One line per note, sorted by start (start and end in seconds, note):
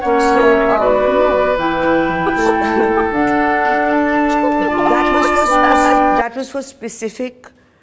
0.00 0.77 A#3
0.00 0.77 C#4
0.00 0.78 C#5
0.00 0.39 F#5
0.40 0.79 E5
0.77 1.55 B3
0.77 1.55 F#4
0.77 2.36 B4
0.77 1.56 D5
1.56 2.34 E3
1.56 3.13 E4
1.56 3.14 G5
2.36 3.10 A3
2.36 4.68 A4
3.10 5.44 D4
3.10 4.69 D4
3.10 3.91 F#5
3.91 5.47 A5
4.68 5.47 F4
4.68 6.22 D5
5.44 6.22 B3
5.44 6.22 D4
5.44 6.22 G5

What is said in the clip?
So um, No. that was for spec- that was for specific